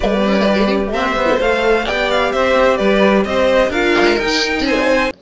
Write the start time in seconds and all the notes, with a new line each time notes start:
0.00 G3 G4 B4 D5
0.93 C4 C5 E5
1.15 B3
1.40 A3 A4 F5
1.85 B3 G4 D5 G5
2.11 F5
2.32 C4 C5 E5
2.76 G3 B4 D5
3.24 C4 C5 D#5
3.69 D4 F4 A#4 F5
4.18 D#4 G5
4.65 C4 C5 G#5